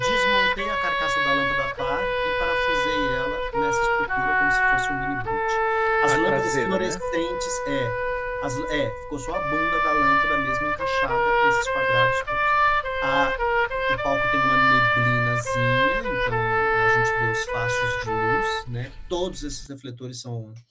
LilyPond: \new Staff \with { instrumentName = "oboe" } { \time 4/4 \tempo 4 = 103 b'4 cis''2 b'4~ | b'2 ais'4 fis'4~ | fis'4 a'2. | b'1 |
d''2~ d''8 c''8 ais'4 | c''4 d''4 c''4 ais'8 c''8 | d''2~ d''8 c''4 b'8 | a'2 b'4 a'4 | }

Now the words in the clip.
desmontei a carcaça da lâmpada par e parafusei ela nessa estrutura como se fosse um mini brute. As a lâmpadas traseira, né? fluorescentes, né? é, as, é, ficou só a bunda da lâmpada mesmo encaixada nesses quadrados todos. A, o palco tem uma neblinazinha, então a gente vê os fachos de luz, né? Todos esses refletores são